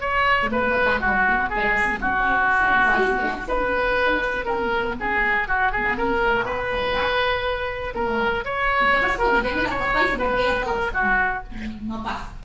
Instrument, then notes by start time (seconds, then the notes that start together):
oboe
0.00 C#5
0.51 B4
1.00 F#4
1.49 G#4
2.00 F#4
3.47 B4
4.45 A#4
4.99 G#4
5.47 F#4
5.72 G#4
5.97 A#4
6.45 B4
7.95 A#4
8.44 C#5
9.18 A#4
9.43 B4
9.70 C#5
10.18 B4
10.65 A#4
10.93 F#4